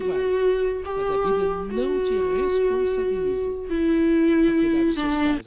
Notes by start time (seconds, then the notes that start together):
0.00 F#4
0.85 G4
1.70 F#4
3.69 E4
4.96 D4